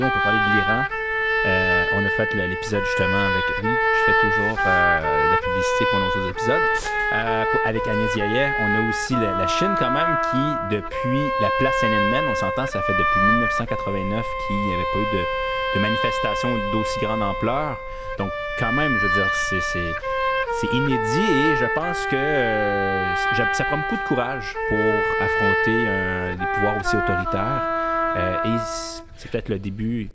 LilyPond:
\new Staff \with { instrumentName = "oboe" } { \time 4/4 \tempo 4 = 66 g'4 a'2 b'4 | a'4 g'8 a'8 b'4 a'8 gis'8 | a'8 b'8 gis'4 e'2 | c''2 d''4 c''4~ |
c''1 | d''2 c''8 ais'8 a'4 | g'2. a'4~ | a'4 g'8 f'8 e'2 | }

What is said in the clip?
On peut parler de l'Iran. Euh, on a fait l'épisode justement avec. Oui, je fais toujours euh, de la publicité pour nos autres épisodes. Euh, pour- avec Agnès Yaye, on a aussi la, la Chine quand même qui, depuis la place Tiananmen, on s'entend, ça fait depuis 1989 qu'il n'y avait pas eu de, de manifestation d'aussi grande ampleur. Donc, quand même, je veux dire, c'est. c'est inédit et je pense que euh, ça prend beaucoup de courage pour affronter un- des pouvoirs aussi autoritaires. Euh, et c'est peut-être le début.